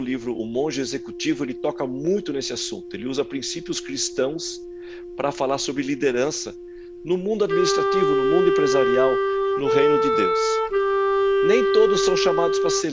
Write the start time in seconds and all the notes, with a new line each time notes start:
0.00 F4
7.48 G4
9.62 A4
10.70 G4